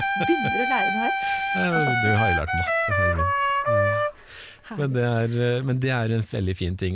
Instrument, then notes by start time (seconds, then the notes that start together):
trumpet
0.00 G5
1.71 F#5
2.16 G5
2.47 F#5
2.67 E5
2.90 D5
3.16 C#5
3.65 D5